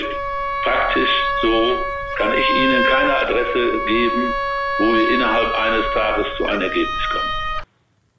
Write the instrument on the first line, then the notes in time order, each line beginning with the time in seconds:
oboe
0.00 C#5
2.17 C5
3.27 C#5
6.52 D#5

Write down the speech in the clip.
Ist praktisch so, kann ich Ihnen keine Adresse geben, wo wir innerhalb eines Tages zu einem Ergebnis kommen.